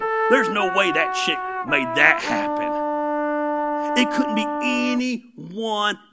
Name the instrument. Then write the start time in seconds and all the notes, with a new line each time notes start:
trombone
0.00 A4
0.58 F#4
1.67 E4
2.24 D4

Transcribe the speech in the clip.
There's no way that chick made that happen. It couldn't be anyone